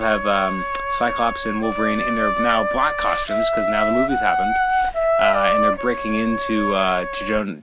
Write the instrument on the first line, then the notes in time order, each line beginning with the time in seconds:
flute
0.00 C#5
1.61 D5
3.27 E5
4.08 F#5
4.94 E5
5.33 D5
5.76 C#5